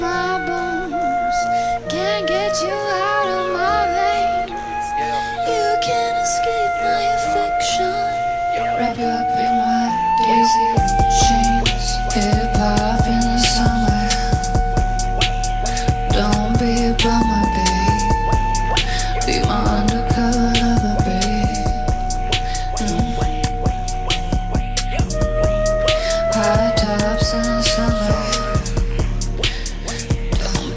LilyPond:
\new Staff \with { instrumentName = "flute" } { \time 4/4 \tempo 4 = 67 fis''4 f''4 dis''4 cis''4 | f''4 gis''4 f''2~ | f''2 fis''4 a''4 | g''4 fis''2.~ |
fis''2. a''4~ | a''4 fis''2.~ | fis''1 | dis''4 e''4 dis''2 | }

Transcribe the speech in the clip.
my bones. Can't get you out of my veins. You can't escape my affection. Wrap you up in my daisy chains. Hip hop in the summer. Don't be a bummer, babe. Be my undercover. Tops in the summer. Don't